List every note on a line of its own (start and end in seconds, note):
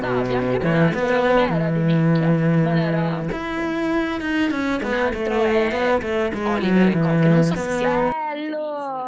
0.00 0.60 B2
0.62 0.92 E3
0.94 1.49 B3
1.49 3.29 E3
3.31 4.20 E4
4.20 4.50 D#4
4.50 4.80 C#4
4.82 5.12 B3
5.13 5.71 A3
5.71 6.01 B3
6.02 6.32 A3
6.34 6.62 G#3
6.62 6.92 F#3
6.93 7.53 E3
7.55 8.12 B3